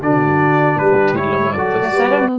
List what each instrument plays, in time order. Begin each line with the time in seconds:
0.00 tuba D3, trombone D4, horn F#4, trumpet D5
0.77 tuba G3, horn G4, trumpet B4
1.15 trombone E4, trumpet C#5
1.52 tuba F#3, trombone F#4, horn A4, trumpet D5
1.91 tuba G3, horn B4